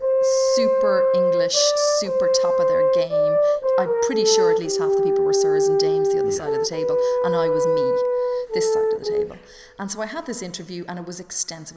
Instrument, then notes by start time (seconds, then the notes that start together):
horn
0.00 C5
1.53 D5
2.05 C5
3.09 D5
3.62 C5
3.86 A#4
4.11 A4
4.63 G4
6.44 A4
6.71 B4
8.49 A4
9.02 G#4